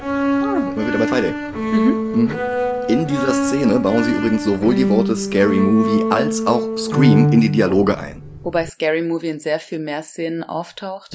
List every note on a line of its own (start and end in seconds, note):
0.00 0.77 C#4
0.77 1.53 D4
1.54 2.31 A3
2.32 3.08 B3
3.08 3.85 C#4
3.85 4.62 D4
4.63 5.40 G3
5.40 6.92 A3
6.92 7.69 D3